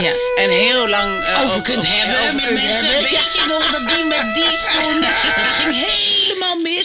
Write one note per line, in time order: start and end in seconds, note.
0.00 0.75 B4
0.75 1.50 E5
1.50 2.99 F#5
2.99 5.99 E5